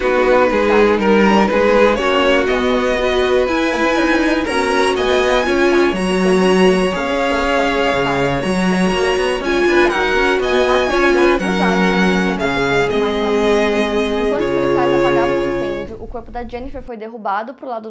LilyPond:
<<
  \new Staff \with { instrumentName = "violin" } { \time 4/4 \tempo 4 = 121 b'2 ais'4 b'4 | cis''4 dis''2 gis''4~ | gis''4 ais''4 gis''2 | ais''2 f''2~ |
f''4 ais''2 gis''4 | fis''4 gis''2 fis''4~ | fis''4 f''4 dis''2~ | dis''4 cis''2. | }
  \new Staff \with { instrumentName = "violin" } { \time 4/4 fis'4 gis'4 ais'4 gis'4 | fis'2 b'2~ | b'4 ais'4 dis''4 cis''4~ | cis''1~ |
cis''2.~ cis''8 b'8 | ais'4 dis''4 cis''8 b'8 ais'4~ | ais'4 gis'2.~ | gis'1 | }
  \new Staff \with { instrumentName = "viola" } { \time 4/4 dis'1 | cis'4 b4 fis'4 e'4~ | e'4 fis'2 f'4 | fis'2 gis'2~ |
gis'4 fis'2 f'4 | fis'2 f'4 cis'4~ | cis'2 c'2~ | c'4 f'2. | }
  \new Staff \with { instrumentName = "cello" } { \time 4/4 b4 gis4 g4 gis4 | ais4 b2 e'4 | dis'4 cis'4 b4 cis'4 | fis2 cis'2 |
cis4 fis4 ais8 b8 cis'8 d'8 | dis'8 cis'8 b4 cis'4 fis4~ | fis4 cis4 gis2~ | gis4 cis2. | }
>>